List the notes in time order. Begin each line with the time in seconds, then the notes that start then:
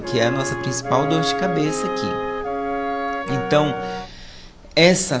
0.00 C#3 F4 G#4 C#5
0.81 C#4 G#4 C#5 F5
1.62 C4 D#5 G#5
2.43 C#4 C#5 F5
3.23 F#3 A#4 F#5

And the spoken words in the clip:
que é a nossa principal dor de cabeça aqui. Então, essa